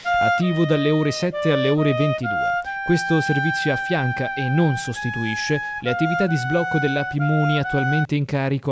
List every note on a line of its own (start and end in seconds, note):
0.04 0.41 F5
0.41 1.29 D#5
1.32 1.76 D5
1.76 2.20 D#5
2.22 2.64 F5
2.64 4.94 G5
4.94 5.82 G#5
5.84 6.26 F5
6.26 7.15 F#5
7.18 7.62 F5
7.62 8.05 F#5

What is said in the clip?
attivo dalle ore 7 alle ore 22. Questo servizio affianca e non sostituisce le attività di sblocco dell'app Immuni attualmente in carico